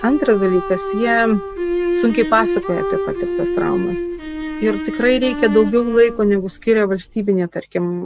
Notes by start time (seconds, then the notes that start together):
0.00 G4
1.56 F4
2.09 D#4
2.36 F4
2.62 G4
3.14 F4
4.18 D#4
5.21 D4
5.72 A#3